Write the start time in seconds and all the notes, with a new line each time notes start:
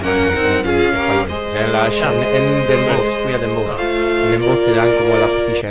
0.00 A#3 C#4 A#4 F#5
0.34 C4 D#4
0.63 C#4 F4 G#4 F5
0.94 G4 A#4
1.28 G#3 G#4 C5 D#5
3.76 A3 F4 F5
4.38 A#3 A#4 D5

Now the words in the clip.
Ah, en, español. O sea, en la Ya. en, en Den Bosch, fui a Den Bosch. Ah. En Bosch te dan como la postilla